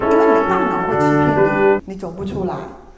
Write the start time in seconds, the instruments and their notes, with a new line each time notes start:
0.00 tuba A3, trombone C#4, horn E4, trumpet A4
0.44 tuba F#3, horn F#4
0.90 tuba D3, trombone D4
1.34 tuba G3, horn G4, trumpet B4